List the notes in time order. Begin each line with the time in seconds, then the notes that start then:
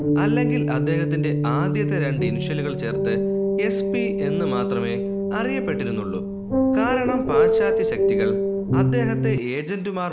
0.00 D3
2.18 F#3
2.90 G3
6.50 C4
6.88 B3
7.07 C4
7.27 A3
7.95 G3
8.69 C3